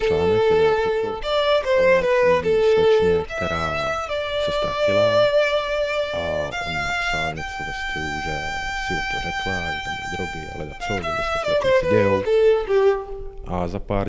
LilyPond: \new Staff \with { instrumentName = "violin" } { \time 4/4 \tempo 4 = 147 a'2. d''4 | c''4 b'4 a'2 | e''2 d''2~ | d''1 |
f''2 g''2~ | g''1~ | g''2~ g''8 f''8 e''4 | d''8 c''8 b'4 a'4 g'4 | }